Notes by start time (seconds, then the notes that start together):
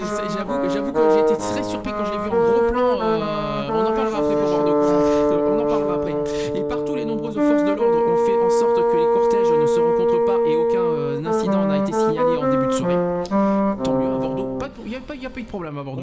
0.00 G#3
0.46 C#3
0.93 D#3
1.37 G#2
1.84 G#3
2.30 A#3
2.73 B3
2.99 A3
3.18 G#3
3.67 A3
4.12 D3
7.35 D4
7.77 A#3
11.24 A3
11.44 G3
11.89 A3
12.15 B3
12.39 C4
12.81 F3
13.30 G3
13.76 C3